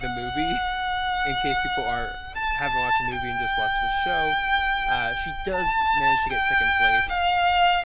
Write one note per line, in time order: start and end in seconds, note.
0.00 2.35 F#5
2.35 3.12 A5
3.12 5.49 G5
5.52 6.30 A5
6.30 7.09 G5
7.09 7.84 F5